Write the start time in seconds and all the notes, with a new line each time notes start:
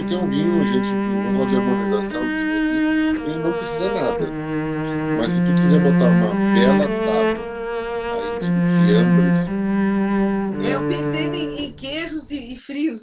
0.00 G3
2.10 D#4
3.16 A#3
4.20 D#3
5.25 F3
6.29 G3
6.84 A3
7.36 A#3
8.41 F3
9.47 G3
10.52 D3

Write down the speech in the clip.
aqui é um vinho, gente, vamos falar de harmonização desse vinho aqui. Ele não precisa nada. Mas se tu quiser botar uma bela tábua aí de fiambres. Né? Eu pensei em, em queijos e, e, frios,